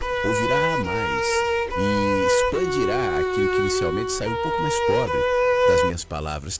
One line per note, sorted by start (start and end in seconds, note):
0.01 0.83 B4
0.83 1.67 A#4
1.70 2.53 B4
2.53 4.22 F#4
4.23 5.06 A#4
5.06 5.90 B4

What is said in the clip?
ouvirá mais e expandirá aquilo que inicialmente saiu um pouco mais pobre das minhas palavras.